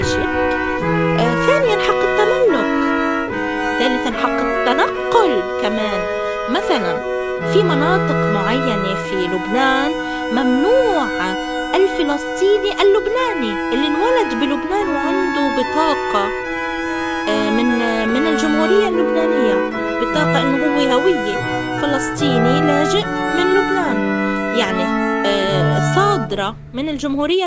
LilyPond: <<
  \new Staff \with { instrumentName = "violin" } { \time 4/4 \tempo 4 = 73 b'4. cis''8 dis''4 e''4 | fis''4 e''4 dis''2~ | dis''4 e''2 fis''4~ | fis''1 |
gis''2 a''2 | gis''2 fis''4 b'4 | e''4 fis''2 e''4 | fis''4 e''2 fis''4 | }
  \new Staff \with { instrumentName = "trumpet" } { \time 4/4 fis'4 gis'8 ais'8 b'4 ais'4 | b'4 cis''4 b'2~ | b'1~ | b'1~ |
b'2 cis''4 b'4~ | b'4 cis''2 fis'4 | b'2~ b'8 a'8 g'4 | a'4 b'4 a'2 | }
  \new Staff \with { instrumentName = "clarinet" } { \time 4/4 dis'4 e'4 fis'4 e'4 | dis'4 cis'8 fis'4. gis'4 | a'8 fis'8 gis'2 dis'4~ | dis'1 |
e'2. fis'4 | e'2 a'4 dis'4 | e'2 dis'4 b4 | d'2 cis'4 a4 | }
  \new Staff \with { instrumentName = "double bass" } { \time 4/4 b4 e4 b4 cis'4 | gis4 ais4 b4 gis4 | b4 e2 b4~ | b1 |
e'4 dis'4 cis'4 dis'4 | e'8 dis'8 cis'8 b8 a2 | gis8 e8 b4 b,4 e4 | fis4 g4 a4 d4 | }
>>